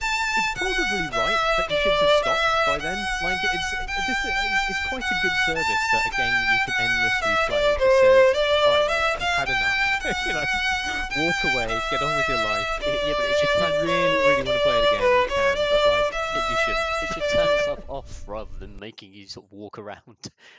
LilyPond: \new Staff \with { instrumentName = "violin" } { \time 4/4 \tempo 4 = 108 a''4 fis''4 e''4 d''4 | e''4 fis''2 g''4~ | g''4 fis''4 a''4 g''4 | fis''4 e''8 d''8 c''4 d''4 |
e''8 f''8 g''4 fis''2 | g''4 e''2 d''4~ | d''4 cis''4 d''4 b'8 cis''8 | d''4 e''2 d''4 | }